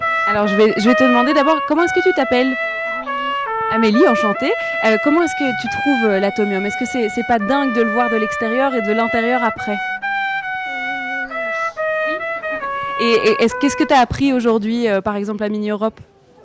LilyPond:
\new Staff \with { instrumentName = "trumpet" } { \time 4/4 \tempo 4 = 138 e''4 dis''8 e''16 fis''16 dis''4 cis''4 | fis''4 e''2 cis''4 | a'4 d''4 e''2 | fis''4 g''4 fis''2~ |
fis''4 d''2. | e''2 fis''4 g''4 | fis''2 e''4 dis''4 | e''8 dis''8 cis''2 b'4 | }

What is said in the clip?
Alors je vais te demander d'abord comment est-ce que tu t'appelles? Amélie. Enchantée. Euh, comment est-ce que tu trouves euh, l'atomium? Est-ce que c'est c'est pas dingue de le voir de l'extérieur et de l'intérieur après? Oui. Et, et est-ce- qu'est-ce que tu as appris aujourd'hui, euh, par exemple, à Mini Europe?